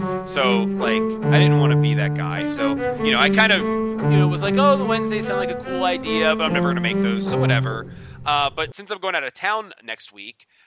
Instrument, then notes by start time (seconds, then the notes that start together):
double bass
0.00 F#3
0.39 G3
0.83 A3
1.23 D3
2.36 D4
2.56 C#4
2.77 B3
2.98 A3
3.17 G3
3.59 A3
4.01 D3
4.45 G3
4.83 A3
5.24 B3
5.63 C4
6.05 A3
6.48 F3
6.88 G3
7.29 C3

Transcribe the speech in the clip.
So, like I didn't want to be that guy. So, you know, I kind of you know was like, oh, the Wednesdays sound like a cool idea, but I'm never gonna make those, so whatever. Uh, but since I'm going out of town next week